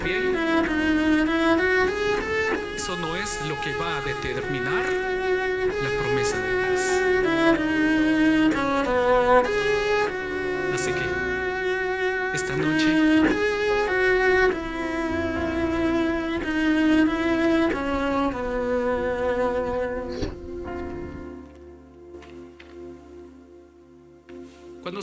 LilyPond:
\new Staff \with { instrumentName = "cello" } { \time 4/4 \tempo 4 = 95 fis'8 e'8 dis'4 e'8 fis'8 gis'8 a'8 | gis'2. fis'4~ | fis'4 gis'4 fis'4. e'8 | dis'4. cis'8 b4 gis'4 |
fis'1 | dis'4 gis'4 fis'4 e'4~ | e'2 dis'4 e'4 | cis'4 b2. | }